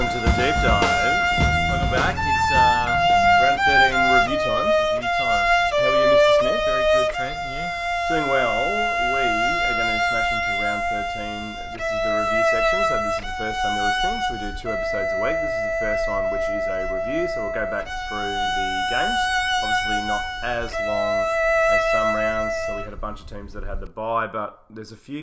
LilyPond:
\new Staff \with { instrumentName = "violin" } { \time 4/4 \tempo 4 = 84 f''2. a''4 | f''4 g''8 f''8 dis''4 f''4 | d''4 dis''4 f''2~ | f''1~ |
f''8 e''2 fis''4.~ | fis''8 e''2.~ e''8~ | e''4 fis''2.~ | fis''4 e''2. | }